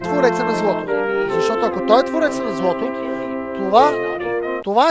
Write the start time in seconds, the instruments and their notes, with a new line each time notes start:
0.00 tuba F3, trombone A3, horn F4, trumpet C5
0.44 horn D#4
0.84 tuba G3, trombone A#3, horn D4, trumpet A#4
1.08 horn G4
1.27 tuba A3, trombone C4, trumpet A4
1.52 horn F4
1.61 tuba B3
1.71 tuba C4, trumpet G4
2.12 horn E4
3.73 tuba A3, horn F4, trumpet D#5
4.19 tuba A#3, trombone A#3, trumpet D5
4.41 trombone C4, trumpet D#5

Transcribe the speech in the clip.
твореца на злото. Защото ако той е твореца на злото, това, това